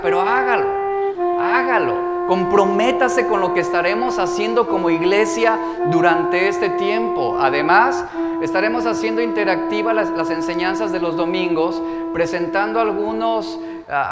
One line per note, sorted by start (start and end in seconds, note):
0.00 1.13 G4
1.13 4.59 F4
4.61 5.74 E4
5.74 8.05 F4
8.08 13.84 E4